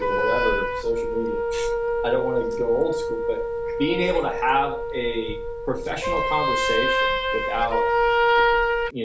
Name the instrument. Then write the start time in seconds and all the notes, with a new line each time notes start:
oboe
0.00 B4
0.83 A#4
6.02 C5
7.70 A#4